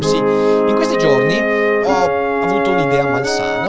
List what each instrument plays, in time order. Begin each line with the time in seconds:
0.00 tuba G#3, trombone C4, horn D#4, trumpet G#4
0.93 horn G#4, trumpet D#5
1.85 trombone C#4, tuba C#4, trumpet F5
3.23 trombone D#4, trumpet F#5